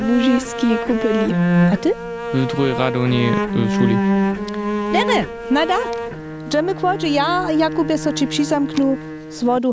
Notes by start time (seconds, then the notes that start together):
0.00 C4
0.43 A#3
0.90 A3
1.29 F3
1.75 A#3
3.09 G#3
3.48 G3
4.35 G#3
5.24 A#3
6.11 D#3